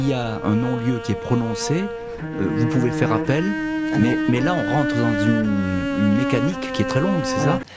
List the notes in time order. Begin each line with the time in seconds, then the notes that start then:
0.00 A#3
2.21 D#3
3.25 D#4
4.38 D4
5.44 C#4
6.52 C4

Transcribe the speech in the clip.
y a un non-lieu qui est prononcé, euh, vous pouvez faire appel mais, mais, là, on rentre dans une, une mécanique qui est très longue, c'est ça?